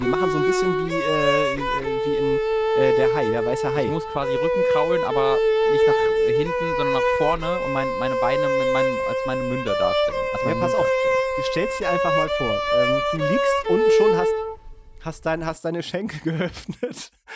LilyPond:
\new Staff \with { instrumentName = "violin" } { \time 4/4 \tempo 4 = 132 fis'2 cis''4. b'8 | a'1~ | a'4~ a'16 b'2 a'8.~ | a'2~ a'16 b'4.~ b'16~ |
b'16 c''2.~ c''8.~ | c''4~ c''16 d''4 c''4.~ c''16~ | c''2 cis''4 d''4~ | d''4 cis''4 a'2 | }